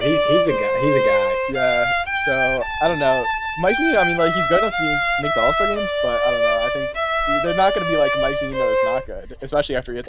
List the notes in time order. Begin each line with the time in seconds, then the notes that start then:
0.00 D5
0.47 C5
1.54 F5
2.05 G5
2.60 A5
3.66 G5
4.18 E5
4.71 F5
5.22 E5
5.75 D5
6.94 E5
7.46 D5
8.52 C5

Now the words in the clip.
He, he's a guy. He's a guy. yeah. So I don't know, Mike Zunino. I mean, like he's good enough to be make the All Star games, but I don't know. I think they're not going to be like Mike Zunino is not good, especially after he hits